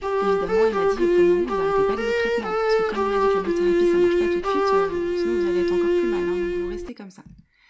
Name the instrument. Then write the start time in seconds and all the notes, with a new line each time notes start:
viola
0.02 G4
0.48 A4
0.72 G4
0.97 F4
1.48 G4
1.97 A#4
2.43 A4
2.95 G4
3.44 F4
4.43 G4
4.89 F4